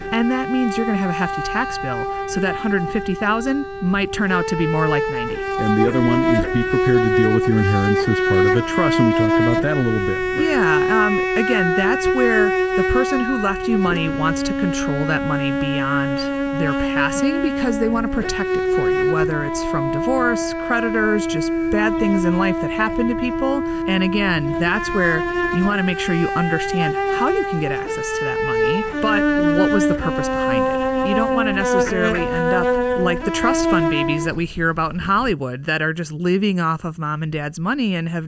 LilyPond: \new Staff \with { instrumentName = "cello" } { \time 4/4 \tempo 4 = 56 g'1 | a'4 g'8 e'8 fis'4 g'8 fis'8 | e'4 fis'2.~ | fis'4 cis'2.~ |
cis'4 fis'4 e'2~ | e'2. f'4 | g'2 a'4 d'4 | c'4. b16 a16 b4 e'4 | }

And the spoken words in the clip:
And that means you're going to have a hefty tax bill. So that 150,000 might turn out to be more like 90. And the other one is be prepared to deal with your inheritance as part of a trust. And we talked about that a little bit. Right? Yeah. Um, again, that's where the person who left you money wants to control that that money beyond their passing because they want to protect it for you, whether it's from divorce, creditors, just bad things in life that happen to people. And again, that's where you want to make sure you understand how you can get access to that money, but what was the purpose behind it. You don't want to necessarily end up like the trust fund babies that we hear about in Hollywood that are just living off of mom and dad's money and have